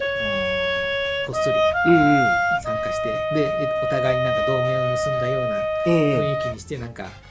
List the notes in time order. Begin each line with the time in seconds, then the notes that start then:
0.00 C#5
1.32 D#5
1.73 F5
2.64 D#5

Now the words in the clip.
おこっそり参加してでえお互いになんか同盟を結んだようなええ。雰囲気にしてなんか